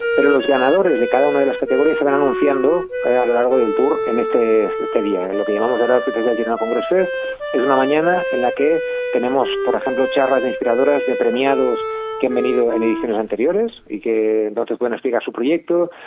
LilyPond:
\new Staff \with { instrumentName = "clarinet" } { \time 4/4 \tempo 4 = 147 ais'4 cis''4 b'2 | ais'4 fis'2 b'4~ | b'8 a'2.~ a'8~ | a'4 d''2. |
e''4 c''4 d''4. c''8~ | c''4 b'2 g'4 | c''2 b'2 | a'2 gis'4 e'4 | }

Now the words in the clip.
pero los ganadores de cada una de las categorías se van anunciando eh, a lo largo del tour en este, este día. Lo que llamamos ahora Princesa de Girona Congress Fest es una mañana en la que tenemos, por ejemplo, charlas inspiradoras de premiados que han venido en ediciones anteriores y que entonces pueden explicar su proyecto.